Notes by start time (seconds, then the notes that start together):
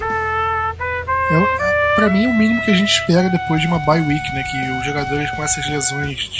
0.00 A4
0.79 B4
1.07 C5
1.58 D5
2.06 E5
3.15 F#5